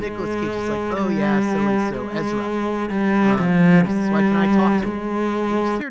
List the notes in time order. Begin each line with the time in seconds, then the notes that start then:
0.00 G#3
0.97 G3
1.93 G#3
2.89 G3
3.38 F3
3.85 G3
4.84 G#3